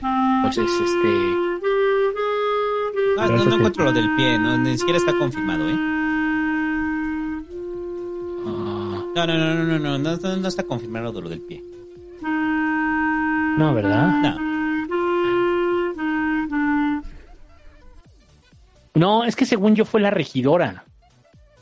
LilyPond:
\new Staff \with { instrumentName = "clarinet" } { \time 4/4 \tempo 4 = 113 c'4 f'2 g'4 | gis'4. g'8 f'4 dis'4~ | dis'4 f'4 dis'2~ | dis'2 f'2~ |
f'1~ | f'2. dis'4~ | dis'2 d'4 dis'4 | f'2 dis'4 d'4 | }